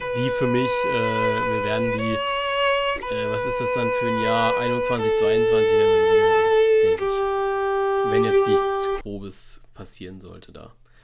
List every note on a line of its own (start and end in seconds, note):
0.00 1.98 B4
1.98 2.98 C#5
3.00 4.97 B4
4.97 6.97 A4
6.99 8.99 G4